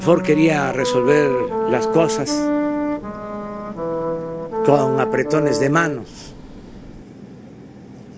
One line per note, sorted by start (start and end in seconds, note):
0.00 0.75 F#3
0.77 1.48 B3
1.48 2.23 A3
2.25 3.00 D4
3.01 3.74 G#3
3.74 4.49 E3
4.50 5.22 A3
5.22 5.97 D3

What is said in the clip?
Ford quería resolver las cosas con apretones de manos.